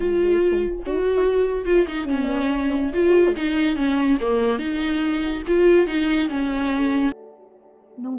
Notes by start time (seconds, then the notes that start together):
0.00 F4
0.86 F#4
1.65 F4
1.87 D#4
2.08 C#4
2.93 F4
3.36 D#4
3.76 C#4
4.20 A#3
4.58 D#4
5.47 F4
5.86 D#4
6.29 C#4